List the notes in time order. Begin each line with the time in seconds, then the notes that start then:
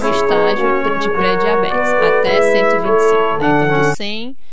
0.00 C#4 E4 G#4 C#5
0.28 B3 D#4
0.55 A#3 C#4 F#4
0.83 G#3 G#4
1.14 F#3 F#4 A#4
1.69 B3 B4 D5
1.97 A3
2.26 G#3 E4 E5
2.82 A3 A4 C#5
3.38 D3 D4 F#5
3.68 C#4